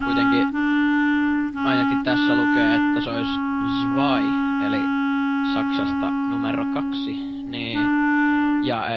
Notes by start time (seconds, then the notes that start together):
0.00 C#4
0.51 D4
1.53 C#4
2.04 D4
3.09 C#4
7.71 D4